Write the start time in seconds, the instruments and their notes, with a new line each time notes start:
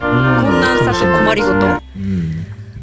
0.00 bassoon A#2, clarinet D4, oboe F4, flute D5
0.22 bassoon C3, clarinet D#4
0.44 bassoon D3, clarinet F4, oboe A#4
0.71 bassoon D#3
0.90 bassoon F3, oboe A4, flute C5
1.13 clarinet D#4
1.35 bassoon A#2, clarinet D4, oboe F4, flute A#4